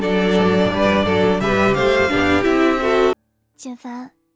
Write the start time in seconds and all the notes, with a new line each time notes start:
0.00 F#3 D4 A4 D5
0.71 G3 B4
1.05 F#3 A4
1.39 G3 G4 B4 E5
1.73 A3 C5 F5
2.08 B3 D4 G4
2.42 C4 E4 E5
2.81 F#4 A4